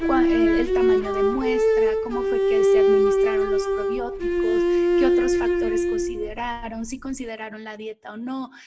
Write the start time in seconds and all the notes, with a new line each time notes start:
0.00 E4
0.66 F#4
1.03 G4
1.40 A4
2.10 G4
4.19 F4